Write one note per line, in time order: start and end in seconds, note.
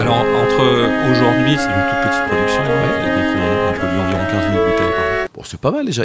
0.00 0.78 G#3
0.00 0.75 C4
0.00 4.51 G#4
0.00 0.77 G#4
0.78 1.53 C4
0.78 1.53 D#4
0.78 1.54 D#5
1.53 2.26 C#4
1.53 2.28 C#4
1.53 2.27 F5
2.26 2.63 G#3
2.26 2.65 C4
2.26 3.77 D#5
2.65 3.02 A#3
2.65 3.01 C#4
3.01 3.40 C4
3.01 3.38 D#4
3.38 3.77 G#3
3.38 3.75 C4
3.76 4.14 C#4
3.76 4.52 C#4
3.76 5.27 E5
4.17 4.53 D#4
4.52 5.27 A3
4.52 4.91 E4
4.52 5.27 C#5
4.91 5.27 F#4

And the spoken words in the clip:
Alors entre aujourd'hui, c'est une toute petite production, hein, Ouais. et donc on, on produit environ 15 000 bouteilles par an. Bon, c'est pas mal déjà.